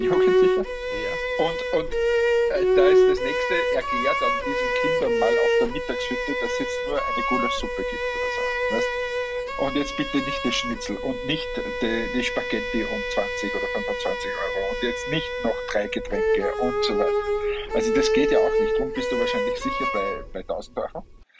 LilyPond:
\new Staff \with { instrumentName = "viola" } { \time 4/4 \tempo 4 = 95 fis'4 b'2 ais'4 | fis'4 b'4 cis''4 b'4 | ais'4 b'2 cis''4 | b'2. cis''4~ |
cis''4 b'2.~ | b'1~ | b'4. a'8 gis'2 | a'2 b'4 cis''4 | }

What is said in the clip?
Jugendlicher. Ja. Und, und äh, da ist das nächste, erklärt dann diesen Kindern mal auf der Mittagshütte, dass es jetzt nur eine Gulaschsuppe gibt oder so. Weißt? Und jetzt bitte nicht das Schnitzel und nicht die, die Spaghetti um 20 oder 25 Euro und jetzt nicht noch drei Getränke und so weiter. Also das geht ja auch nicht. Darum bist du wahrscheinlich sicher bei, bei 1000 Euro.